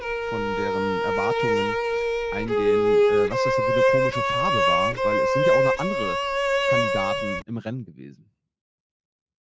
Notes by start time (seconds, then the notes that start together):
0.00 A#4
2.48 G#4
3.31 C5
4.11 C#5
4.96 C5
5.77 C#5